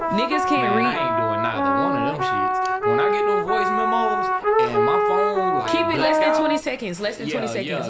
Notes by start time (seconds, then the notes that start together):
0.00 E4
0.30 F#4
0.95 E4
1.54 C#4
2.18 F#4
2.81 G#4
3.47 F#4
4.43 G#4
4.52 A4
4.73 G#4
5.34 F#4
5.64 E4
5.99 D#4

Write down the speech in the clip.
Niggas can't Man, read. I ain't doing neither one of them shits. When I get them voice memos and my phone like Keep it less than out- 20 seconds. Less than 20 seconds.